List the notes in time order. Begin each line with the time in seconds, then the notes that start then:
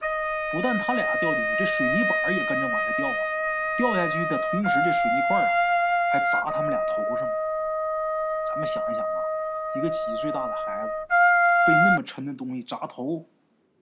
0.01 D#5
4.63 F5
6.46 D#5
11.09 F5